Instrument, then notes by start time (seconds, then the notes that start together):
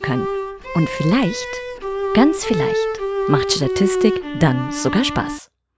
viola
0.01 G4
0.64 C5
1.18 B4
1.81 G4
2.42 A4
2.98 G4
3.61 F#4
4.22 D4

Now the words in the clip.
können. Und vielleicht, ganz vielleicht, macht Statistik dann sogar Spaß.